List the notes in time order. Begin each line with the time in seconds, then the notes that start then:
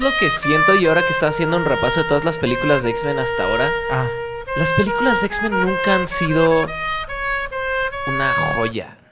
0.00 D#5
0.41 D5
0.83 C5
1.24 A#4
2.45 C5
2.82 A#4
4.46 C5
4.86 A#4
5.29 G#4
5.50 A#4
5.66 C5
6.10 C#5
6.29 C5
6.49 C#5
6.66 D#5
7.07 C#5
7.51 C5
7.91 C#5